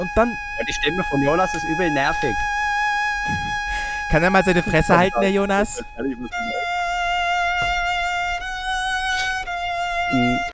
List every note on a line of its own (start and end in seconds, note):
0.00 6.31 G#5
6.31 8.40 F5
8.40 9.45 F#5
9.45 10.51 F5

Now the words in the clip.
Und dann Und die Stimme von Jonas ist übel nervig. kann er mal seine Fresse halten, der Jonas. Mm,